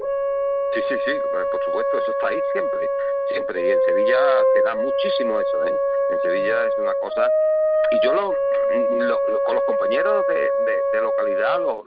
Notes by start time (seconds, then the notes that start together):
0.00 C#5
3.54 C5
4.72 C#5
7.07 D#5
8.25 C#5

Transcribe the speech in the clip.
Sí, sí, sí, por supuesto, eso está ahí siempre, siempre. Y en Sevilla se da muchísimo eso, ¿eh? En Sevilla es una cosa. Y yo lo, lo- lo- con los compañeros de, de, de localidad lo,